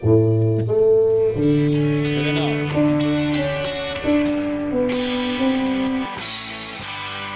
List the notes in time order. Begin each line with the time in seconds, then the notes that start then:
0.02 A2
0.67 A3
1.35 D3
2.73 D4
3.35 C#4
4.04 D4
4.71 B3
5.38 C4